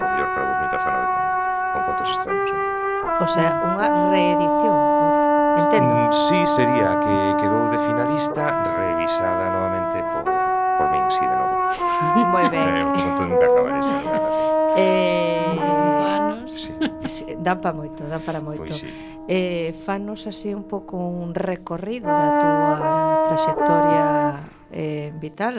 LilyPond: \new Staff \with { instrumentName = "trombone" } { \time 4/4 \tempo 4 = 79 fis'2. g'4 | e'4 d'2.~ | d'2. e'4~ | e'4. fis'2 f'8~ |
f'8 cis'4 b8 cis'8 dis'4.~ | dis'8 d'4 dis'2~ dis'8~ | dis'1~ | dis'4 d'4 dis'4 d'4 | }